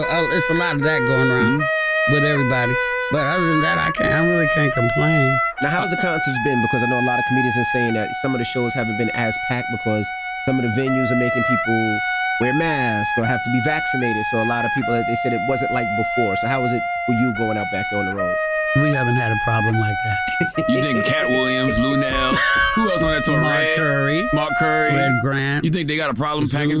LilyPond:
\new Staff \with { instrumentName = "trumpet" } { \time 4/4 \tempo 4 = 76 b'4 ais'4 dis''4 b'4 | cis''4 dis''4 e''4 fis''4 | gis''2 fis''2~ | fis''4.~ fis''16 e''4 fis''4 gis''16~ |
gis''8. fis''4 gis''4 f''4~ f''16~ | f''2 fis''4 dis''4 | gis''4 fis''4 dis''2 | cis''4 dis''2 f''4 | }